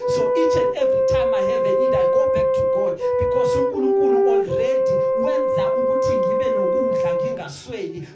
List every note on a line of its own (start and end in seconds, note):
0.00 0.74 B4
0.78 2.99 C5
2.99 3.72 B4
3.72 4.46 G4
4.47 7.42 C5